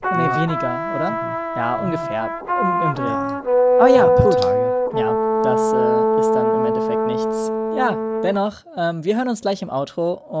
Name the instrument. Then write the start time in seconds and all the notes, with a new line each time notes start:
trombone
0.03 F#4
0.48 E4
2.47 F4
2.95 C#4
3.43 B3
4.90 A3